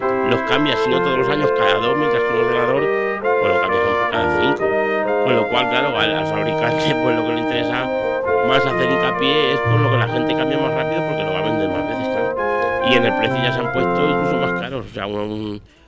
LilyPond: <<
  \new Staff \with { instrumentName = "trumpet" } { \time 4/4 \tempo 4 = 131 c''1 | d''2 dis''4 f''4 | d''4 ais'4 dis''4 f''4~ | f''4 g''2.~ |
g''2 f''4 dis''4 | d''2 g''2~ | g''2. gis''4 | g''4.~ g''16 f''2~ f''16 | }
  \new Staff \with { instrumentName = "horn" } { \time 4/4 g'4 a'4. ais'8 c''4 | ais'2. c''4 | ais'4 f'4 ais'4 c''4 | ais'1~ |
ais'4 c''2 a'4 | ais'1~ | ais'2 c''2~ | c''4. ais'8 a'2 | }
  \new Staff \with { instrumentName = "trombone" } { \time 4/4 e'2 f'2~ | f'2 g'4 f'4~ | f'4 d'4 dis'2 | d'4 dis'2.~ |
dis'2 f'2~ | f'2 dis'2~ | dis'2. f'4~ | f'8 d'8 e'4 c'2 | }
  \new Staff \with { instrumentName = "tuba" } { \time 4/4 c'4 a4 f8 g8 a4 | ais4 a4 g4 a4 | ais4. gis8 g4 gis4 | ais4 dis2 dis'4~ |
dis'8 d'8 c'8 ais8 a4 f4 | ais4 ais,4 dis2~ | dis4 dis'8 d'8 c'8 ais8 gis8 ais8 | c'4 c4 f2 | }
>>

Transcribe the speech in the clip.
los cambia, si no todos los años, cada dos, mientras que un ordenador, pues lo cambia a lo mejor cada mm. cinco. Con lo cual, claro, al, al fabricante, pues lo que le interesa más hacer hincapié es con lo que la gente cambia más rápido porque lo va a vender más veces, claro. Y en el precio ya se han puesto incluso más caros. O sea, un,